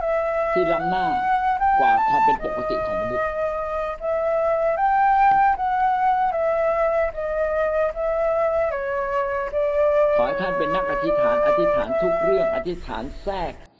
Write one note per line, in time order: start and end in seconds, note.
0.00 0.79 E5
0.79 1.58 F#5
1.59 1.97 G5
1.97 2.36 A5
2.39 3.97 D#5
4.00 4.77 E5
4.77 5.56 G5
5.56 6.32 F#5
6.32 7.11 E5
7.13 7.92 D#5
7.94 8.71 E5
8.71 9.50 C#5
9.51 10.26 D5
10.26 11.05 C#5
11.05 11.84 D5
11.86 12.65 E5